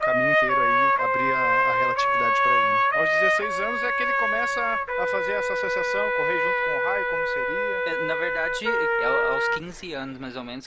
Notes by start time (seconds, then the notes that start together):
0.00 D#5
0.48 C#5
0.98 C5
1.96 C#5
2.91 D#5
3.41 C#5
4.88 B4
8.64 A#4